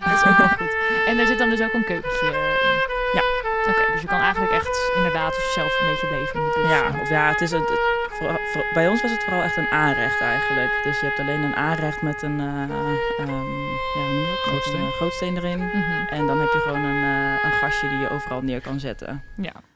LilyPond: \new Staff \with { instrumentName = "oboe" } { \time 4/4 \tempo 4 = 104 g'4 a'2~ a'8 b'8 | c''4 b'4 a'4 g'8 a'8 | b'4 c''2 ais'4 | gis'4 ais'4 gis'2~ |
gis'1~ | gis'2 ais'4 c''4~ | c''2. gis'4 | ais'4 gis'2. | }